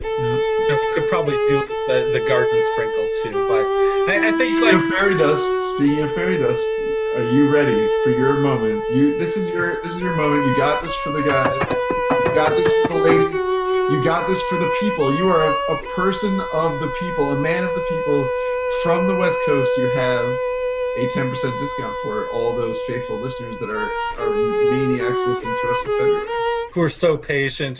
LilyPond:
\new Staff \with { instrumentName = "violin" } { \time 4/4 \tempo 4 = 72 a'4. gis'8 a'2 | g'4 e'4 fis'4 a'4~ | a'1 | b'4 cis''4 b'4 a'8 g'8 |
fis'4 b'4 cis''4 b'4~ | b'1~ | b'1~ | b'8 ais'8 gis'4 fis'8 b'8 gis'8 ais'8 | }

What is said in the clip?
yeah. You know, could probably do like the, the garden sprinkle too, but I, I think speaking like of fairy dust. Speaking of fairy dust, are you ready for your moment? You this is your this is your moment. You got this for the guys. You got this for the ladies. You got this for the people. You are a, a person of the people, a man of the people from the West Coast. You have a 10% discount for all those faithful listeners that are are maniacs listening to us in February who are so patient